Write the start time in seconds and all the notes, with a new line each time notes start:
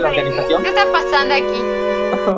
0.00 A#3 F#4 C#5
1.17 G#3 B4 D5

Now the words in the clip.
la organización. ¿Qué está pasando aquí?